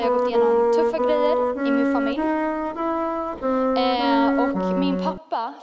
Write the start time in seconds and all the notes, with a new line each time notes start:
0.00 B3
0.31 A#3
0.96 B3
1.54 C#4
2.15 D#4
2.75 E4
3.40 C4
3.97 C#4
4.53 F#3